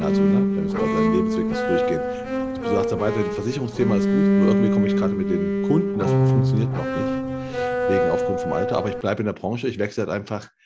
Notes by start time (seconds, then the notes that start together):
0.00 G3
0.77 A3
1.51 B3
2.25 C4
2.61 A#3
2.98 G#3
3.78 G3
6.01 C3
6.77 C4
7.52 B3